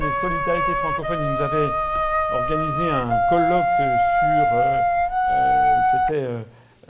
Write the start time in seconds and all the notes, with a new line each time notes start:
0.00 C#5
1.01 D#5
3.08 F5
5.08 F#5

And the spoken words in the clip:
Les solidarités francophones, il nous avait organisé un colloque sur. Euh, euh, c'était.